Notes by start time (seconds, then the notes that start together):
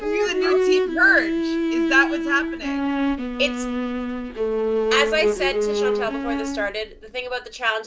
0.00 G#4
0.31 F#4
0.88 E4
2.61 C#4
3.18 B3
4.36 A3
5.19 G#3
5.36 F#3
5.51 G#3
6.08 C#4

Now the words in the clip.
Are you the new team purge? Is that what's happening? It's as I said to Chantel before this started. The thing about the challenge